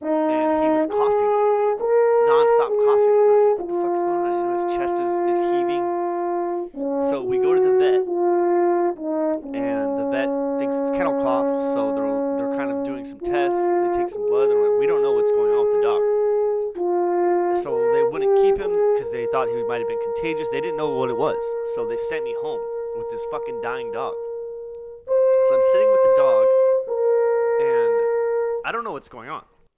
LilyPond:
\new Staff \with { instrumentName = "horn" } { \time 4/4 \tempo 4 = 67 dis'4 gis'4 ais'4 gis'4 | f'2.~ f'8 cis'8 | fis'4 f'4 dis'8 cis'4.~ | cis'2~ cis'8. f'4 gis'16~ |
gis'2~ gis'8. f'4 ais'16~ | ais'16 g'8 gis'8 ais'2~ ais'8.~ | ais'1 | c''2 ais'2 | }